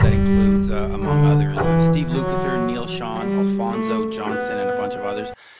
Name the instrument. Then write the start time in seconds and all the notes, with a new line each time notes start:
double bass
0.00 G3
1.05 D3
1.61 E3
2.14 F#3
3.19 G3
3.73 A3
4.29 B3